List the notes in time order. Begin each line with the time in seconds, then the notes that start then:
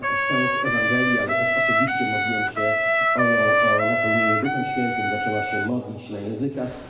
0.02 C#5
0.64 D5
1.28 E5
1.87 F#5
2.55 E5
3.17 D5
3.79 E5
4.44 F#5